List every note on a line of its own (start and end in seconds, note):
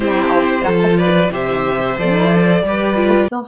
0.00 0.65 C4
0.00 0.62 E4
0.00 0.64 G4
0.00 0.97 C5
0.62 1.30 F3
0.62 1.28 F4
0.62 0.98 A4
0.97 1.31 B4
0.97 1.30 D5
1.30 1.96 C3
1.30 1.97 G4
1.30 2.63 C5
1.30 1.99 E5
1.97 2.62 F3
1.97 2.64 A4
1.97 3.28 D5
2.62 3.28 G3
2.62 2.95 G4
2.62 3.28 B4
2.95 3.28 F4